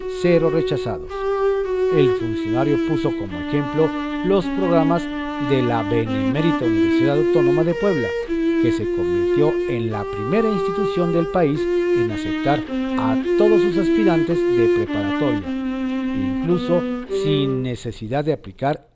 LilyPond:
\new Staff \with { instrumentName = "viola" } { \time 4/4 \tempo 4 = 109 fis'2 g'4 fis'4 | e'2 d'2 | cis'4 d'2 c'8 d'8 | e'4 f'4 ais'4 e'4 |
f'2 g'2~ | g'4 f'4 dis'4 c'4 | f'4 e'4 f'4 d'4 | c'2 b4 g4 | }